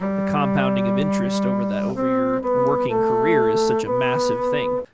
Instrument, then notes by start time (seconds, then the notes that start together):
bassoon
0.00 G3
1.94 C4
2.41 B3
2.88 A3
3.84 B3